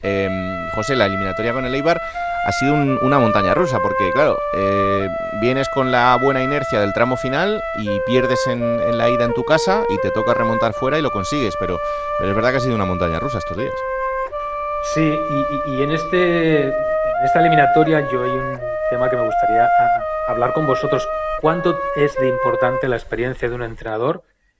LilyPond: \new Staff \with { instrumentName = "flute" } { \time 4/4 \tempo 4 = 84 e''2. f''4 | d''4 c''4 d''4 e''4~ | e''2. c''4 | d''4 ais'4 c''4 d''4~ |
d''2. c''4 | d''2. dis''4 | f''4 cis''4 dis''4 f''4 | dis''2 cis''4 c''4 | }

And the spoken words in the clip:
Eh, José, la eliminatoria con el Eibar ha sido un- una montaña rusa, porque claro, eh, vienes con la buena inercia del tramo final y pierdes en, la ida en tu casa y te toca remontar fuera y lo consigues, pero, pero es verdad que ha sido una montaña rusa estos días. Sí, y, en este, en esta eliminatoria yo hay un tema que me gustaría hablar con vosotros. ¿Cuánto es de importante la experiencia de un entrenador